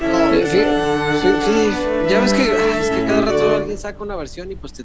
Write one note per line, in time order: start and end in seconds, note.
0.00 0.43 C#4
0.00 0.41 E4
0.00 1.66 A4
0.00 0.39 E5
0.39 2.88 D4
0.39 0.82 D4
0.39 2.03 F#5
0.82 1.22 D3
1.22 1.42 D4
1.44 1.62 C#4
1.62 1.83 B3
1.62 2.46 B4
1.84 2.04 A3
2.03 2.45 G3
2.03 3.26 E5
2.45 2.86 A3
2.45 3.07 A4
2.87 3.27 A2
2.87 3.29 C#4
3.07 3.27 G4
3.27 3.68 D3
3.27 3.70 A3
3.27 3.69 F#4
3.27 3.68 D5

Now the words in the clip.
No, Eh, sí, ya ves que es que cada rato alguien saca una versión y pues te